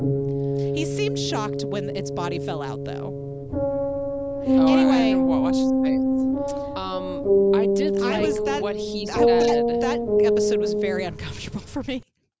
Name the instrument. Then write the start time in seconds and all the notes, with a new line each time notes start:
tuba
0.00 C#3
3.52 C#4
4.45 C4
6.32 C#4
7.24 G3
8.20 G#3
9.15 A#3
10.06 G#3